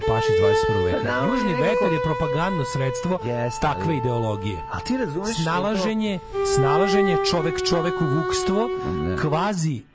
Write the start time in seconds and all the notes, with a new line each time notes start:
0.01 A4
1.06 B4
3.16 A4
6.32 G4
7.37 F#4